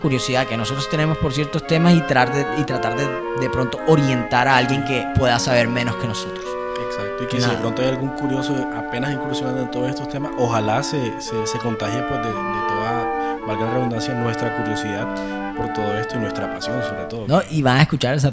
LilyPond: <<
  \new Staff \with { instrumentName = "flute" } { \time 4/4 \tempo 4 = 112 dis''2. f''4 | fis''4 f''8 dis''8 cis''4 dis''4 | f''2 cis''2 | d''2 e''4 fis''4~ |
fis''2. a''4~ | a''2 f''4 a''4 | g''4 a''8 g''8 fis''2 | e''8 fis''16 g''16 fis''4 e''4 d''4 | }
  \new Staff \with { instrumentName = "oboe" } { \time 4/4 c''2. cis''8 c''8 | cis''4 c''4 ais'4 gis'4~ | gis'2 ais'2 | b'2 a'2~ |
a'1~ | a'4 cis''4 d''2~ | d''4 cis''4 a'2 | b'4 a'4. g'8 fis'4 | }
  \new Staff \with { instrumentName = "clarinet" } { \time 4/4 gis'1 | cis'8 dis'8 f'2 dis'4 | cis'2. fis'4~ | fis'4 g'4 e'4 d'4~ |
d'2. e'4~ | e'4 a'2 f'4 | e'8 d'8 e'4 d'2~ | d'2 cis'4 a4 | }
  \new Staff \with { instrumentName = "bassoon" } { \time 4/4 gis2. cis'4 | ais4 a4 ais4 c'4 | cis'4 cis4 fis2 | b2 cis'4 d'4~ |
d'4 d4 d'4 cis'4~ | cis'4 a4 d'4 g8 a8 | ais4 a4 d'4 d4 | g4 a4 a,4 d4 | }
>>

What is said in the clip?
curiosidad que nosotros tenemos por ciertos temas y, tratar de, y tratar de de pronto orientar a alguien que pueda saber menos que nosotros. Exacto. Y que si Nada. de pronto hay algún curioso apenas incursionando en todos estos temas, ojalá se, se, se contagie pues de, de toda, valga la redundancia, nuestra curiosidad por todo esto y nuestra pasión sobre todo. ¿no? Y van a escuchar esa